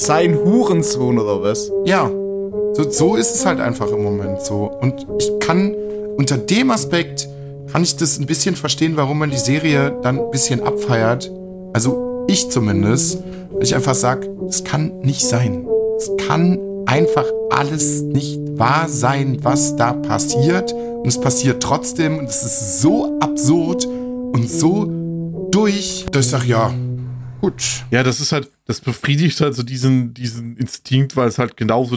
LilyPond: \new Staff \with { instrumentName = "tuba" } { \time 4/4 \tempo 4 = 71 gis2 g4 gis8 ais8 | c'8 gis8 cis'4 gis2 | cis2. cis'8 b8 | ais8 gis8 fis4 b4 e8 fis8 |
g4 fis4 b8 a8 g4 | a4 d2 d'4 | ais4 b4 cis'4 d'4 | b4 e4 fis4 b,4 | }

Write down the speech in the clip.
Sei ein Hurensohn oder was? Ja, so, so ist es halt einfach im Moment so. Und ich kann, unter dem Aspekt, kann ich das ein bisschen verstehen, warum man die Serie dann ein bisschen abfeiert. Also ich zumindest, weil ich einfach sag, das kann nicht sein. Es kann einfach alles nicht wahr sein, was da passiert. Und es passiert trotzdem und es ist so absurd und so durch, dass ich sag, ja, gut. Ja, das ist halt, das befriedigt halt so diesen, diesen Instinkt, weil es halt genauso